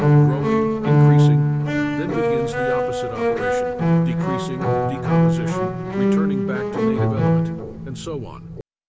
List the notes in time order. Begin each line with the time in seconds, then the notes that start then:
0.00 D3
0.42 A3
0.85 D3
1.66 D4
2.12 A#3
2.52 B3
3.16 A#3
3.38 B3
3.79 E3
4.21 F#3
4.64 B2
5.06 E3
5.48 F#3
5.90 G3
6.53 G#3
6.77 A3
6.96 A2
7.17 E3